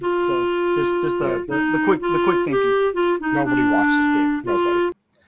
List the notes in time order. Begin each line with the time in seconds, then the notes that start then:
0.01 F4
1.48 D#4
1.99 F4
2.49 G4
2.93 F4
3.19 D#4
3.44 D4
4.43 F4